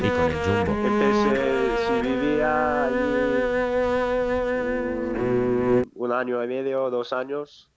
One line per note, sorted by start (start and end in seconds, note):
0.00 0.31 B3
0.31 0.66 A#3
0.66 1.35 G#3
1.36 2.04 A#3
2.04 5.14 B3
5.17 5.84 B2